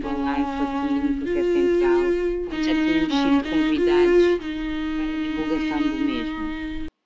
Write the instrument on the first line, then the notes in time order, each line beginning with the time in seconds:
viola
0.02 C#4
1.25 F4
2.51 D#4
3.10 C#4
3.44 D#4
3.77 F4
4.39 D#4